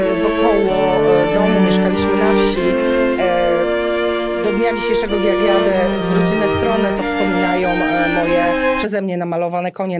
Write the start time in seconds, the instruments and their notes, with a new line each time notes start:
0.00 cello A3, viola E4, violin A4 C#5
0.66 cello D3, viola A3, violin D5
1.30 cello F#3, viola D4
1.90 cello G3, violin G4 A#4
2.54 cello A3, viola C4, violin F4 C5
3.17 cello A#3, viola A#3, violin D5
4.43 violin A#4
5.07 viola F4, violin A#4 D5
5.38 cello A3
5.72 cello G3, viola G4, violin D#5
6.00 cello F3
6.34 cello D#3
6.67 cello G3
6.97 cello A#3, viola D4, violin F5
7.61 viola D#4, cello D#4, violin G5
7.95 cello D4
8.22 cello C4, violin C5 G#5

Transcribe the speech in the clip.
wokoło domu mieszkaliśmy na wsi. Do dnia dzisiejszego, jak jadę w rodzinne strony, to wspominają moje przeze mnie namalowane konie